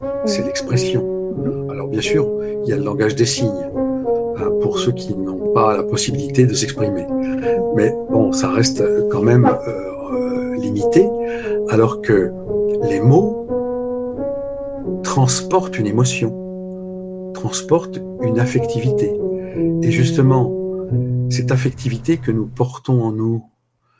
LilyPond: \new Staff \with { instrumentName = "tuba" } { \time 4/4 \tempo 4 = 89 cis'4 fis4 cis4 gis4 | cis4 cis'8 c'8 ais8 gis8 fis4 | gis4 cis4 cis'8 c'8 ais4 | c'4 gis4 cis'4 b4 |
ais4 gis4 fis8 gis8 ais4 | b4 cis'4 fis2~ | fis2. b8 ais8 | gis8 fis8 e4 fis4 b,4 | }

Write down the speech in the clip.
c'est l'expression. Mhm. Alors bien sûr, il y a le langage des signes, hein, pour ceux qui n'ont pas la possibilité de s'exprimer. Mhm. Mais bon, ça reste quand même euh, euh, limité, alors que les mots transportent une émotion, transportent une affectivité. Et justement, cette affectivité que nous portons en nous